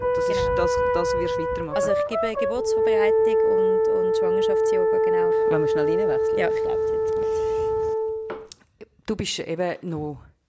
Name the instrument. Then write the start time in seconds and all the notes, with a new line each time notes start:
horn
0.00 B4
1.70 C#5
1.88 D5
2.11 E5
2.34 C#5
2.56 A4